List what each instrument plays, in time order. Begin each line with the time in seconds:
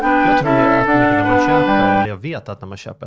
0.00 bassoon B3, clarinet D4, oboe B4, flute G5
0.42 bassoon C#4, clarinet E4, oboe A4, flute E5
0.86 bassoon D4, clarinet D4, flute F#5
1.24 bassoon B3, oboe B4
1.65 bassoon G3, flute G5